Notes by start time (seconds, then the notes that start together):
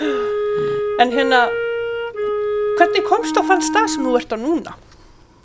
0.00 G#4
1.08 A#4
2.13 G#4
3.17 D#4